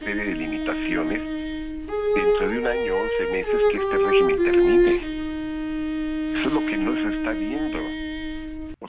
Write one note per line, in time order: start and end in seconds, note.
0.01 1.88 D#4
1.88 2.50 G#4
2.50 3.43 A#4
3.43 3.74 G#4
3.76 4.37 G4
4.37 5.00 F4
5.00 8.74 D#4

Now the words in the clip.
serie de limitaciones dentro de un año, 11 meses, que este régimen termine. Eso es lo que no se está viendo. O